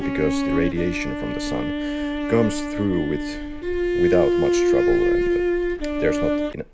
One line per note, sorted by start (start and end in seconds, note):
0.00 0.72 C#4
0.76 3.62 D4
3.62 5.79 F4
5.79 6.52 D4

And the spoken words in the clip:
because the radiation from the sun comes through with without much trouble and uh, there's not en-